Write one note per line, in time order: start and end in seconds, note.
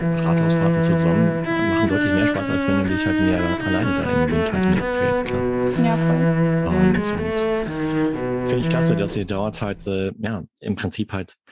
0.00 1.44 E3
1.44 1.88 E4
1.88 2.36 D4
2.38 2.86 C#4
2.88 3.36 D#4
3.36 3.60 E4
3.60 3.82 D#4
3.82 4.04 C#4
4.04 4.28 B3
4.30 4.52 A3
4.52 4.76 F#3
4.79 5.25 B3
5.25 5.73 B2
5.74 6.70 E3
6.70 6.94 F#3
6.96 7.18 G#3
7.18 7.66 A3
7.66 8.13 D#3
8.13 8.60 B2
8.60 9.08 E3